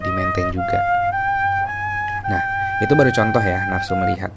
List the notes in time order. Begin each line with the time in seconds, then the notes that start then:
0.00 D#5
0.56 F5
1.11 G5
1.65 G#5
2.22 G5
3.87 F5